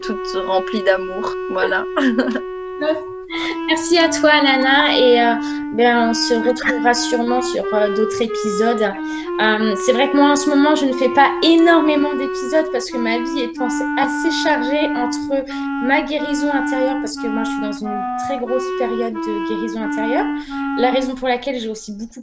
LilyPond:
\new Staff \with { instrumentName = "clarinet" } { \time 4/4 \tempo 4 = 91 fis'1~ | fis'4 e'4 d'2~ | d'4 dis'4 d'8 dis'8 f'8 g'8~ | g'8 gis'4 dis'8 f'8 fis'4.~ |
fis'8 f'4 fis'2 e'8~ | e'8 d'2. cis'8~ | cis'8 d'4. cis'4 b4 | fis'4 e'4 d'4 cis'4 | }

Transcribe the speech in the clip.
toute remplie d'amour. Voilà. Merci à toi, Lana. Et euh, ben, on se retrouvera sûrement sur euh, d'autres épisodes. Euh, c'est vrai que moi, en ce moment, je ne fais pas énormément d'épisodes parce que ma vie est assez chargée entre ma guérison intérieure, parce que moi, je suis dans une très grosse période de guérison intérieure. La raison pour laquelle j'ai aussi beaucoup